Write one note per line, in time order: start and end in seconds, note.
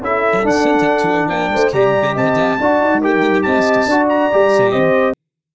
0.00 0.43 C#4
0.00 0.43 E4
0.00 1.29 A4
0.00 0.46 E5
0.43 1.72 D4
0.43 1.29 D4
0.43 1.29 F#5
1.29 1.51 A#3
1.29 1.51 A#4
1.29 1.72 G5
1.52 1.73 A3
1.52 1.74 C5
1.72 2.16 G3
1.72 2.58 G4
1.72 2.13 D5
1.72 2.15 A#5
2.13 2.58 C4
2.13 2.56 D#5
2.13 3.02 A5
2.60 2.81 D4
2.60 3.02 F#4
2.60 3.00 D5
2.81 3.45 D#4
3.00 3.87 G4
3.00 3.43 A#4
3.00 3.42 G5
3.42 3.86 C4
3.42 3.88 D#5
3.42 4.06 A5
3.86 4.28 D4
3.86 4.32 F#4
3.86 4.73 D5
4.09 4.71 A#5
4.32 4.72 G3
4.32 5.14 G4
4.71 5.14 C4
4.71 5.14 C5
4.71 5.13 D#5